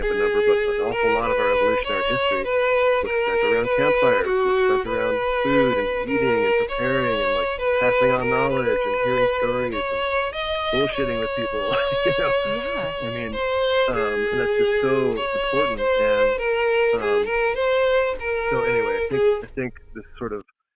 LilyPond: \new Staff \with { instrumentName = "violin" } { \time 4/4 \tempo 4 = 99 gis'4. ais'8 b'4 cis''4 | b'4 ais'4 b'4 fis'4 | b'2 ais'4 cis''4~ | cis''8 b'4 ais'8 b'2 |
cis''4 dis''4 cis''2~ | cis''2 c''4 gis'4~ | gis'4 cis''4 c''4 ais'4 | gis'8 ais'8 c''4 ais'4. gis'8 | }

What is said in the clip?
up a number, but an awful lot of our evolutionary history was spent around campfires, was spent around food and eating and preparing and like passing on knowledge and hearing stories and bullshitting with people, you know. Yeah. I mean, um, and that's just so important. And um, so anyway, I think I think this sort of